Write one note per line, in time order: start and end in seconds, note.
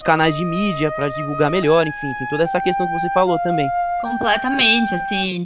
0.00 1.62 D#5
1.62 2.43 G#5
2.44 3.25 G5
3.25 4.04 F5
4.04 5.25 G5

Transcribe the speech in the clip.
canais de mídia para divulgar melhor. Enfim, tem toda essa questão que você falou também. Completamente, assim,